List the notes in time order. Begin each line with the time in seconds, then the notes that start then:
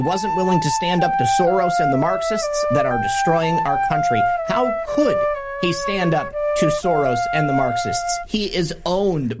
0.00 A5
0.97 G5
1.46 F5
1.93 E5
2.42 D5
2.90 G5
3.41 A5
3.66 G5
3.89 F5
4.37 E5
4.86 D5
5.34 C#5
6.32 D5
6.82 F5